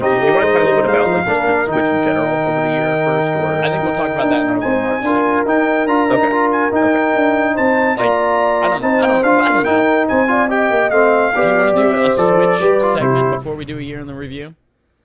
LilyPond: <<
  \new Staff \with { instrumentName = "trumpet" } { \time 4/4 \tempo 4 = 143 dis''2 f''2 | g''1~ | g''2. gis''4~ | gis''4 g''4 ais''4. gis''8 |
g''2 a''4 ais''4~ | ais''4 a''8 g''8 f''4 g''4 | gis''4 g''4 f''2 | e''4 d''2 c''4 | }
  \new Staff \with { instrumentName = "horn" } { \time 4/4 g'4 c''2 ais'4~ | ais'1~ | ais'2. c''4 | ais'1~ |
ais'2 c''4 d''4~ | d''4 c''4. ais'4. | c''8 d''8 dis''2 d''4~ | d''8 c''4. b'4 g'4 | }
  \new Staff \with { instrumentName = "trombone" } { \time 4/4 dis'2. d'4 | dis'1~ | dis'1 | f'4 dis'4 f'8 dis'8 f'4 |
dis'2. f'4~ | f'4 dis'4 f'4 dis'4~ | dis'8 f'8 g'4 c'4 g'4~ | g'4 a'4 g'8 f'8 e'4 | }
  \new Staff \with { instrumentName = "tuba" } { \time 4/4 c'8 ais8 gis8 g8 gis8 f8 ais4 | dis1~ | dis4 dis'4 d'4 c'4 | d'4 dis'4 d'2 |
dis'4 d'4 c'4 ais4~ | ais4 c'4 d'4 dis'4 | c'4. ais8 a4 b4 | c'4 f4 g4 c4 | }
>>